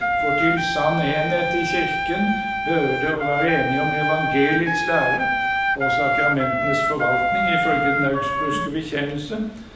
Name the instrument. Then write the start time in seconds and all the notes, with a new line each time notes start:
trumpet
0.00 F5
0.56 G5
3.19 F5
3.47 G5
4.64 G#5
5.19 G5
5.79 F5
6.38 E5
6.98 F5
8.13 C#5